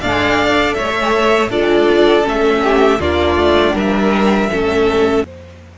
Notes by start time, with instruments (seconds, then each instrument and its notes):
0.00 cello D4, viola A4, violin D5 F5
0.73 cello A3, violin C#5 E5
1.49 cello D4, viola F4, violin A4 D5
2.22 cello A3, viola C#4, violin E5
2.63 violin G4
2.99 cello A#3, viola D4, violin F4 D5
3.35 cello A3
3.73 cello G3, violin A#4 E5
4.50 cello A3, viola C#4, violin A4